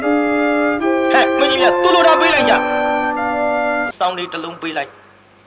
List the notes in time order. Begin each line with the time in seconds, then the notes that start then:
0.00 D4 G#4 D5 F5
0.78 E4 G4 C5 G5
1.55 F4 A5
2.33 B3 D4 D5 G5
3.16 F5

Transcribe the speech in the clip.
ဟဲ့မင်းကြီးမြသူ့လိုတာပေးလိုက်ကြစောင်းလေးတလုံးပေးလိုက်